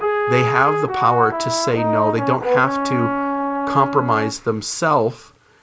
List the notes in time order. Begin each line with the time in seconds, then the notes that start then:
0.00 G#4
0.87 F#4
1.30 E4
1.74 D#4
2.16 C#4
2.43 B3
2.61 C#4